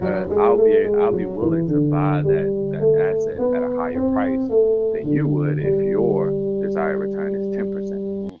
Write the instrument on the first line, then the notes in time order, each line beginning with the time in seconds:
tuba
0.00 F#3
0.29 G#3
0.57 A3
0.83 G#3
1.12 F#3
1.41 E3
1.67 D3
2.23 G3
2.79 A3
3.38 B3
3.94 C4
4.49 A3
5.03 D3
5.63 G3